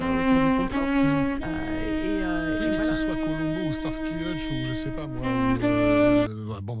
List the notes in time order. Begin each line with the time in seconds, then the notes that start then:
0.00 C4
0.72 C#4
1.40 D#4
5.22 C4
5.61 D4